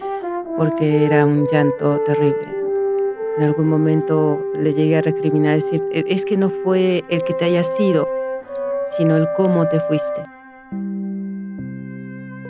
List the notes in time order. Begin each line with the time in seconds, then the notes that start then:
0.00 G4
0.22 F4
0.44 E4
0.88 A4
1.35 B4
1.77 A4
2.48 G4
3.16 A4
3.63 G4
7.08 C5
8.46 C#5
8.90 D5